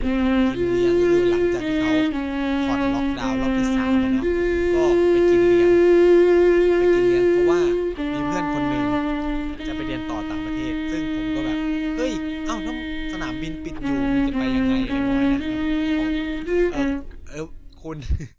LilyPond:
\new Staff \with { instrumentName = "viola" } { \time 4/4 \tempo 4 = 113 c'4 f'2 dis'4 | cis'2 c'2 | f'1~ | f'2. d'4~ |
d'2 dis'2~ | dis'1~ | dis'2 cis'4 c'4 | cis'4 dis'2 f'8 cis'8 | }